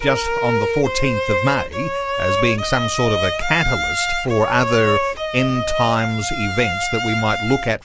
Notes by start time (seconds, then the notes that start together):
0.00 A#4
0.83 C5
1.72 C#5
2.58 D#5
3.41 F5
4.29 C#5
5.17 D#5
5.98 F5